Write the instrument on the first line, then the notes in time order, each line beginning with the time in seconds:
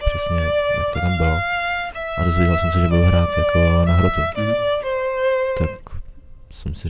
violin
0.00 D5
0.94 F5
1.94 E5
2.90 D5
3.86 E5
4.34 D5
4.83 C5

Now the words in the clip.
přesně, jak to tam bylo. A dozvěděl jsem se, že budu hrát jako na hrotu. Mm-hmm. Tak jsem si